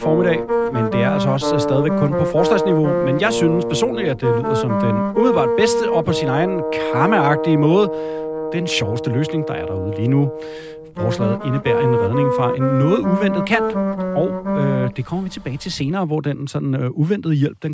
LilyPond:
\new Staff \with { instrumentName = "bassoon" } { \time 4/4 \tempo 4 = 129 ais,4 ais8 a8 g4 d4 | g8 f8 dis4 f4 ais,4~ | ais,4 ais8 a8 g4 ais4~ | ais4 dis2.~ |
dis1~ | dis2.~ dis8 f8 | g8 gis8 ais4 b4 c'4 | g4 a8 g8 fis4 g4 | }